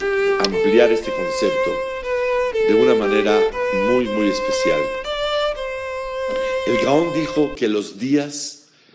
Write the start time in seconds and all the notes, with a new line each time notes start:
0.00 G4
0.51 A4
1.03 C5
2.03 B4
2.52 A4
3.02 G4
3.26 A4
3.52 B4
4.04 C5
5.04 D5
5.55 C5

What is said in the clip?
ampliar este concepto de una manera muy, muy especial. El Gaón dijo que los días